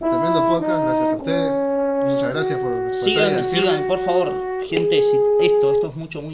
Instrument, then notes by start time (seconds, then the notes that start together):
horn
0.01 E4
0.59 D#4
1.19 C#4
2.34 F#4
4.70 G#4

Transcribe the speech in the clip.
Tremendo podcast, gracias a ustedes. Muchas gracias por, por Sigan, sigan, por favor, gente, si, esto, esto es mucho, muy